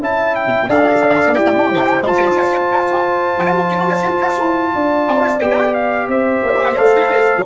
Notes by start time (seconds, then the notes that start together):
0.00 C#4 E4 E5 A5
0.35 G5
0.68 D4 A4 D5 F5
1.35 E4 G4 G5
1.70 C5
2.03 F4 A5
3.37 F3
4.07 F4
4.40 E4
4.74 D4 D5
5.08 C4
5.40 B3 G4 G5
5.74 F5
6.07 C4 C5 E5
6.43 A#3
6.77 A3 A4 F5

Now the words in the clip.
vinculada a la desaparición de estas momias, entonces... ¿Para algo que no le hacían caso? ¿Para algo que no le hacían caso? ¿Ahora es penal? Bueno, allá ustedes, lo